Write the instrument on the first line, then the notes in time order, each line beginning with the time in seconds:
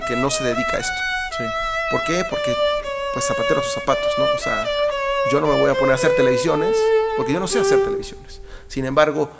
violin
0.00 E5
0.28 D#5
0.53 E5
0.79 F#5
1.31 E5
2.30 D5
2.83 C#5
3.89 D5
4.41 E5
4.64 D5
4.90 C#5
5.45 D5
5.72 C5
5.95 B4
6.46 A4
7.49 G4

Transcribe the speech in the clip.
que no se dedica a esto. Sí. ¿Por qué? Porque, pues, zapatero a sus zapatos, ¿no? O sea, yo no me voy a poner a hacer televisiones, porque yo no sé hacer televisiones. Sin embargo,